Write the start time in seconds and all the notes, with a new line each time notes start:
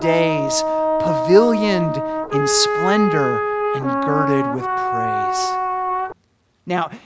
0.00 D#4
2.31 G#4
3.82 C#4
4.58 F#4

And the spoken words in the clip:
Days, pavilioned in splendor and girded with praise. Now,